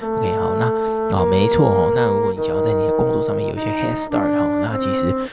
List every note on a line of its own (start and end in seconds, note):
0.00 1.16 A3
1.16 2.34 A#3
2.36 3.53 D#3
3.55 4.10 D#4
4.10 4.68 D4
4.70 5.28 C4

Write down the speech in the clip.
？OK，好，那啊、哦、没错哦，那如果你想要在你的工作上面有一些 head start 哈、那其实